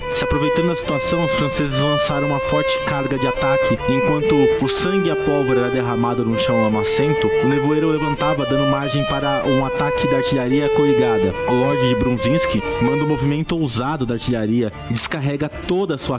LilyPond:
\new Staff \with { instrumentName = "violin" } { \time 4/4 \tempo 4 = 143 b'2 c''2 | d''4 c''2~ c''8 b'8 | c''4 b'4 a'4 g'4~ | g'2. c''4 |
a'2. ais'8 c''8 | d''4 dis''4 d''8 c''8 b'4~ | b'4 a'2 b'4~ | b'4 c''4 ais'2 | }